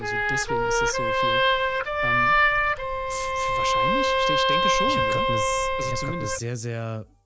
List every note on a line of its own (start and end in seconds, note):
0.00 0.45 G#4
0.48 0.92 A#4
0.92 1.83 C5
1.85 2.76 D5
2.77 6.39 C5